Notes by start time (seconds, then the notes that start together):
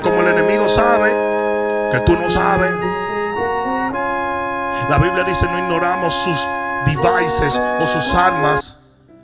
0.00 G#3 D#4 C5 G#5
2.23 F3 G#4 C#5
2.81 F#3 A#5
3.08 G#3
3.35 A#3 F#4
3.64 C4
3.89 C#4 F4 G#5
6.94 A#3 F#4 A#5
7.51 B3 D#5 G#5
8.06 C#4 F4 C#5
8.36 G#4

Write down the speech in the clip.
como el enemigo sabe que tú no sabes, la Biblia dice no ignoramos sus devices o sus armas,